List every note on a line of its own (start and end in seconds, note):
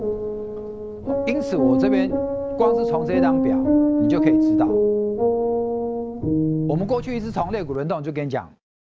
0.00 1.03 G#3
1.06 1.56 C#4
1.56 2.08 C4
2.10 2.60 C#4
2.60 3.12 A#3
3.12 3.63 C4
3.64 4.16 D4
4.16 4.67 D#4
4.67 5.17 G#3
5.17 6.21 A#3
6.22 6.74 D#3